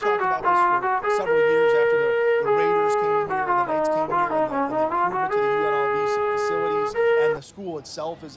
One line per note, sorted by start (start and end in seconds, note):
0.01 0.19 G#4
0.19 0.40 F#4
0.44 0.82 F4
0.82 1.02 F#4
1.03 1.23 G#4
1.25 2.45 A#4
2.45 3.27 G#4
3.29 3.47 F#4
3.47 3.67 F4
3.67 4.08 D#4
4.10 4.30 F4
4.30 4.50 D#4
4.50 4.70 C#4
4.70 4.90 D#4
4.90 5.11 F4
5.11 5.30 F#4
5.30 6.93 G#4
6.94 7.35 A#4